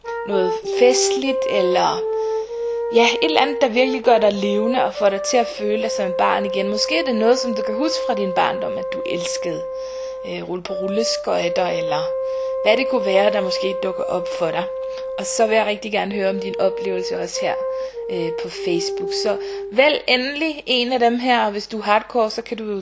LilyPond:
\new Staff \with { instrumentName = "horn" } { \time 4/4 \tempo 4 = 97 ais'8 a'8 g'4 c''4 a'4 | ais'2 a'8 ais'8 c''4 | d''4 c''2.~ | c''1~ |
c''4~ c''16 d''4 c''4.~ c''16~ | c''1~ | c''2 ais'2 | c''4 ais'4 g'2 | }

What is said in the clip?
noget festligt, eller ja, et eller andet, der virkelig gør dig levende og får dig til at føle dig som en barn igen. Måske er det noget, som du kan huske fra din barndom, at du elskede. Øh, rulle på rulleskøjter, eller hvad det kunne være, der måske dukker op for dig. Og så vil jeg rigtig gerne høre om din oplevelse også her øh, på Facebook. Så vælg endelig en af dem her, og hvis du er hardcore, så kan du jo